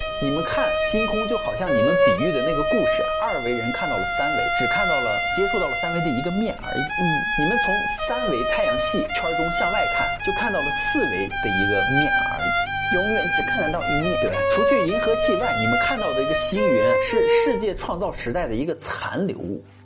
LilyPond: \new Staff \with { instrumentName = "violin" } { \time 4/4 \tempo 4 = 109 dis''2. cis''4 | dis''2 f''2~ | f''1 | fis''8 gis''2 dis''4.~ |
dis''8 f''2 gis''4.~ | gis''8 g''2 f''8 g''4~ | g''4 f''8 dis''8 cis''4 dis''4 | f''4 dis''4 c''4 ais'4 | }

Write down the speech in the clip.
你们看星空，就好像你们比喻的那个故事，二维人看到了三维，只看到了接触到了三维的一个面而已。嗯，你们从三维太阳系圈中向外看，就看到了四维的一个面而已。永远只看得到一面。对，除去银河系外，你们看到的一个星云是世界创造时代的一个残留物。